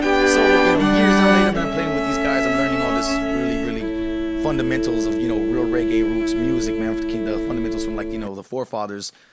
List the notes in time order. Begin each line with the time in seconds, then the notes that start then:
0.00 B3 D4 G4 G5
0.79 G3 D5 F#5
1.52 A3 C#4 A4 E5
3.78 E4 C#5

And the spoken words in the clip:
So you know, years down later, man, I'm playing with these guys. I'm learning all this really, really fundamentals of you know real reggae roots music, man. The fundamentals from like you know the forefathers,